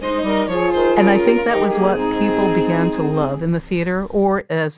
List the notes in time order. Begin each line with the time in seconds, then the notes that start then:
0.00 G#3 D#4 C5 D#5
0.23 G3 A#4
0.47 F3 F4 G#4 C#5
0.72 D#3 C5
0.96 C#3 A#4
1.23 G4
1.33 F4
1.46 D#3 D#4 G4
1.70 A#3 G#4
1.94 G#2 C4 D#4